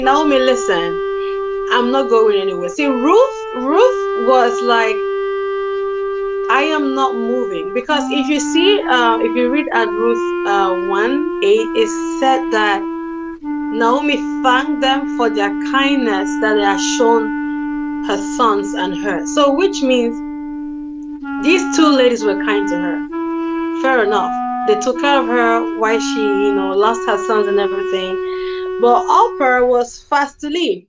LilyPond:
\new Staff \with { instrumentName = "clarinet" } { \time 4/4 \tempo 4 = 65 g'2. a'4 | g'1~ | g'8 c'8 d'8 e'4 f'4.~ | f'8 e'2 d'4.~ |
d'1~ | d'2. cis'4 | d'4 e'4 b4 e'4 | cis'4 fis'2. | }